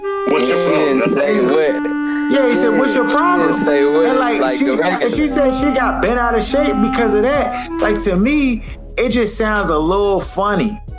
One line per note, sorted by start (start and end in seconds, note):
0.00 1.21 G4
1.25 1.62 F#4
1.62 5.24 D4
5.26 6.06 C4
6.09 6.46 B3
6.46 7.26 C4
7.27 7.65 B3
7.65 8.05 E4